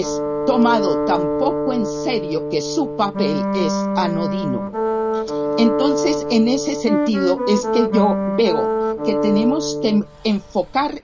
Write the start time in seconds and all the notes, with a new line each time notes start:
0.00 D3
3.13 G3
4.72 A3
5.26 D3
6.84 D4
7.11 C#4
7.35 B3
7.61 A3
7.91 G3
8.42 A3
8.95 D3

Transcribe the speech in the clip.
es tomado tan poco en serio que su papel es anodino. Entonces, en ese sentido es que yo veo que tenemos que enfocar